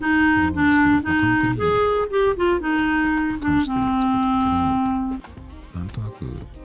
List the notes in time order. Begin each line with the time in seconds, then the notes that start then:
0.00 D#4
0.53 D4
1.02 D#4
1.56 G#4
2.09 G4
2.36 F4
2.59 D#4
3.40 D4
3.65 C4